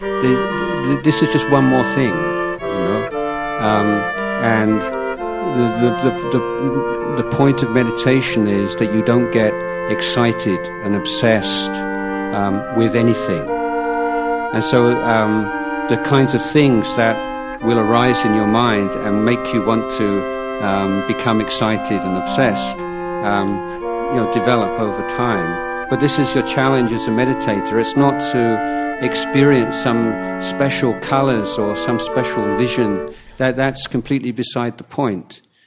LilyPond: <<
  \new Staff \with { instrumentName = "flute" } { \time 4/4 \tempo 4 = 58 d''4 cis''4 d''8 e''8 f''4 | e''4 f''4 d''2 | c''2. ais'4 | dis''4 f''4 g''2 |
gis''4 g''4 dis''4 e''4~ | e''4 f''4 gis''4 f''4 | g''2 a''4 f''4 | e''2 d''2 | }
  \new Staff \with { instrumentName = "oboe" } { \time 4/4 ais'4 a'4. cis''8 d''4~ | d''8 c''16 ais'16 c''4. ais'16 a'16 ais'4 | a'2. g'4~ | g'8 c''8 ais'2. |
c''4 d''4 c''2~ | c''2. cis''4 | d''4 c''8 ais'8 a'2~ | a'2~ a'8 gis'8 a'4 | }
  \new Staff \with { instrumentName = "clarinet" } { \time 4/4 g'8 f'8 e'4 f'8 g'8 a'4 | ais'8 a'16 g'16 f'2.~ | f'2~ f'8 dis'8 d'4 | c'8 gis'8 d'4 dis'2~ |
dis'4 d'4 g'2~ | g'4 c'4 f'2~ | f'4 e'2 d'4 | cis'2 d'8 e'8 fis'4 | }
  \new Staff \with { instrumentName = "bassoon" } { \time 4/4 g4 a8 g8 f8 e8 d8 f8 | g8 c'8 a8 f8 ais4 ais,4 | f2. g4 | c'4 ais4 dis'4 d'4 |
c'4 b4 c'2~ | c'4 gis8 g8 f4 ais4 | b4 c'4 cis'4 d'4 | a4 fis4 b4 a4 | }
>>